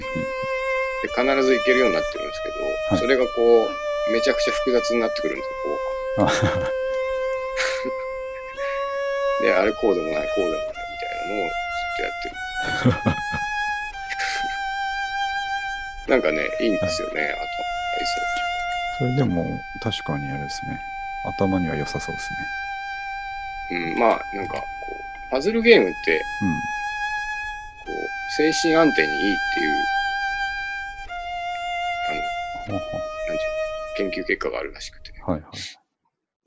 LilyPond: \new Staff \with { instrumentName = "violin" } { \time 4/4 \tempo 4 = 56 c''4 d''4 dis''4 d''4~ | d''4 c''2. | cis''4 dis''4 f''4. fis''8 | gis''4 g''2 dis''4 |
f''2 g''2~ | g''1 | gis''2 g''2~ | g''4 f''4. dis''4. | }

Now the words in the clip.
うんうんで、必ずいけるようになってるんですけど、はいそれがこう、めちゃくちゃ複雑になってくるんですよ、後半。あで、あれこうでもない、こうでもないみたいなのをずっとやってる。なんかね、いいんですよね、あと、体操っていうか。それでも確かにあれですね。頭には良さそうですね。うん、まあ、なんか、こう、パズルゲームって、うん。こう、精神安定にいいっていう、あの、ほうほなんていうの？研究結果があるらしくて、うはいはい。